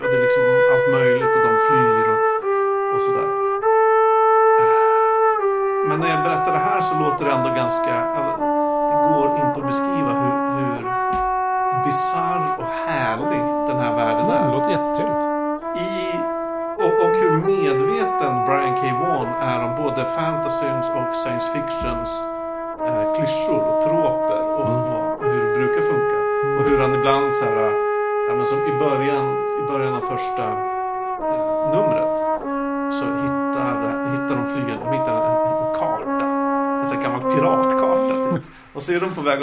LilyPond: \new Staff \with { instrumentName = "trombone" } { \time 4/4 \tempo 4 = 50 b'4 a'4 g'4 a'4~ | a'8 g'8 fis'4 e'4 d'4 | cis'4 fis'4. e'8 d'4~ | d'4 e'4 a'8 g'8 fis'4 |
e'2. dis'4~ | dis'4 gis'2.~ | gis'4 fis'4 dis'4 cis'4~ | cis'4 dis'4 cis'4 c'4 | }